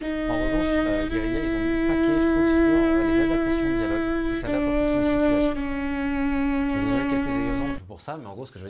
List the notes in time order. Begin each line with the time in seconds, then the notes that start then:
0.01 D#4
1.10 E4
4.46 D4
5.55 C#4